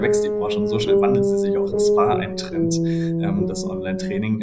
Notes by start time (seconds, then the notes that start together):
0.00 G#3
0.85 G3
1.72 G#3
2.10 F#3
2.51 E3
3.38 F#3